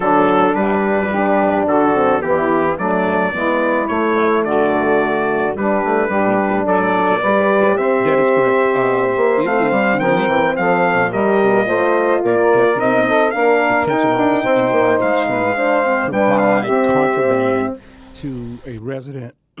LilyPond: <<
  \new Staff \with { instrumentName = "trumpet" } { \time 4/4 \tempo 4 = 108 a'4 b'2 a'4 | g'4 d''2 cis''4 | d''2 b'2 | d''2 e''2~ |
e''4 f''4 g''4 f''4 | dis''2 d''4 dis''4 | f''4 g''2 f''4~ | f''4 g''8 f''8 e''2 | }
  \new Staff \with { instrumentName = "saxophone" } { \time 4/4 d'2 g'4 fis'4 | e'4 d'4 e'2 | fis'2 d'4 g'4 | a'4 b'4 c''2~ |
c''2 ais'4 a'4 | ais'4 c''4 ais'4. a'8 | ais'2 c''4. b'8 | c''4 b'4 g'2 | }
  \new Staff \with { instrumentName = "horn" } { \time 4/4 fis4 g4 d'4. c'8 | b4 a4 b4 a4~ | a2 g4 d'4~ | d'4 g'2.~ |
g'4 c'2. | g'4 f'2 dis'4 | d'4 dis'2. | d'8 c'8 d'4 c'2 | }
  \new Staff \with { instrumentName = "bassoon" } { \time 4/4 d4 g2 d4 | e4 fis4 gis4 a4 | d2 g8 a8 g4 | fis4 g4 c'2~ |
c'8 ais8 a8 g8 f8 e8 f4 | g4 a4 ais4 c'4 | ais4 dis'8 d'8 c'8 ais8 gis4~ | gis4 g4 c'2 | }
>>